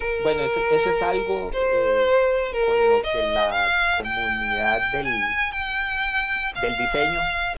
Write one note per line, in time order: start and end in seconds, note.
0.00 1.50 A#4
1.52 2.53 C5
2.53 3.03 A#4
3.03 3.51 D#5
3.51 4.02 F5
4.04 5.04 G5
5.04 5.52 G#5
5.52 6.52 G5
6.55 7.55 F5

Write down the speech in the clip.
bueno, eso, eso, es algo eh, con lo que la comunidad del, del diseño,